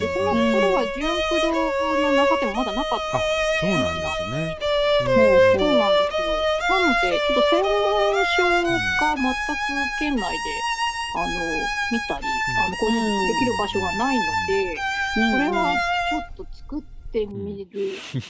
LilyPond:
\new Staff \with { instrumentName = "violin" } { \time 4/4 \tempo 4 = 118 cis''2 dis''4 cis''4~ | cis''4 dis''2.~ | dis''4 d''4 c''4 d''4 | dis''4 f''4 d''4 dis''4 |
f''4 fis''4 gis''2 | ais''2 gis''2 | a''4 ais''2 a''4~ | a''4 g''4. f''4. | }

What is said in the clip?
で、その頃は純駆動の那覇店もまだなかったんあですね。そうなんですね、うんほうほそう。なんですよ。なので、ちょっと専門書が全く県内で、あの、見たり、うん。あの、購入できる場所がないので、うん。これはちょっと作ってみる